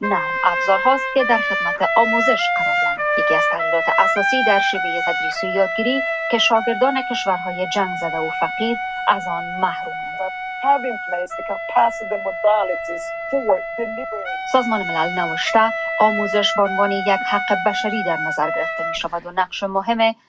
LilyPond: \new Staff \with { instrumentName = "trumpet" } { \time 4/4 \tempo 4 = 101 c''2 d''4 e''4 | f''4 d''4 e''4 g''4 | fis''4 e''2 fis''4~ | fis''1~ |
fis''2. e''4~ | e''1 | fis''2 e''2 | fis''2. e''4 | }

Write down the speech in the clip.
نرم افزار هاست که در خدمت آموزش قرار دارند یکی از تغییرات اساسی در شیوه تدریس و یادگیری که شاگردان کشورهای جنگ زده و فقیر از آن محرومند سازمان ملل نوشته آموزش به عنوان یک حق بشری در نظر گرفته می شود و نقش مهم